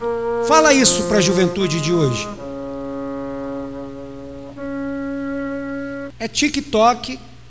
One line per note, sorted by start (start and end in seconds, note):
0.00 0.77 A#3
0.77 1.56 F3
1.58 2.35 G#3
2.35 4.53 C#3
4.55 6.10 C#4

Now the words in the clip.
Fala isso para a juventude de hoje. É TikTok,